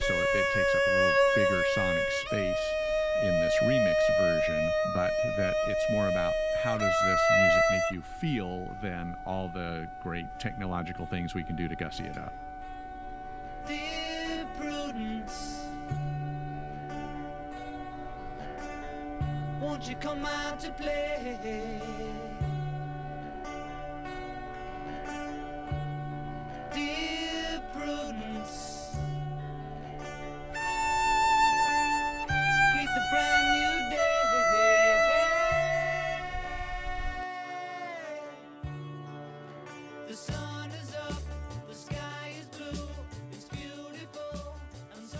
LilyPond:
\new Staff \with { instrumentName = "violin" } { \time 4/4 \tempo 4 = 53 cis''2 dis''2~ | dis''2 e''4 fis''4~ | fis''1~ | fis''1~ |
fis''1~ | fis''1~ | fis''2. a''4~ | a''8 g''8 fis''4 e''2 | }